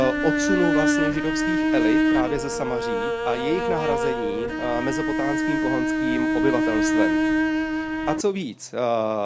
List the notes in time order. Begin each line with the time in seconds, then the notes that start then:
0.00 D4
1.14 D#4
2.23 A#3
4.49 D#4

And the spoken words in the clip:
odsunu vlastně židovských elit právě ze Samaří a jejich nahrazení eh, mezopotánským pohanským obyvatelstvem. A co víc,